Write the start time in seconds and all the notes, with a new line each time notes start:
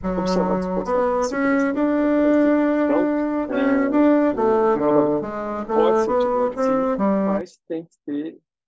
0.02 F#3
0.84 B3
1.30 C#4
1.74 D4
3.50 C#4
3.91 D4
4.35 A3
4.77 D3
5.21 G#3
5.68 A3
6.06 B3
6.56 C4
6.97 G3